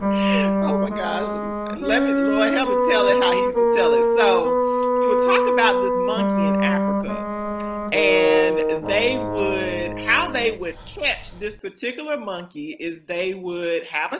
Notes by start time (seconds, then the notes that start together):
0.00 G3
0.89 G#3
1.80 C#4
2.62 B3
3.53 A#3
4.41 B3
6.15 G3
7.06 G#3
7.91 D#3
8.81 G#2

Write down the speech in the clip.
oh my gosh, let me, Lord, help me tell it how he used to tell it. So he would talk about this monkey in Africa and they would, how they would catch this particular monkey is they would have a